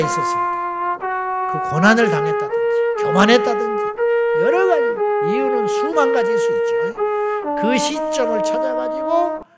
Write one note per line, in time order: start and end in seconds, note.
0.00 0.99 F4
1.01 2.00 F#4
2.00 2.49 G#4
2.49 2.95 A#4
2.95 3.94 G#4
3.97 4.96 A#4
4.96 5.92 G#4
5.92 6.91 A#4
6.97 7.43 G#4
7.43 7.92 D4
7.92 9.41 D#4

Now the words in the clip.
있었을 때, 그 고난을 당했다든지, 교만했다든지, 여러 가지 이유는 수만 가지일 수 있죠. 그 시점을 찾아가지고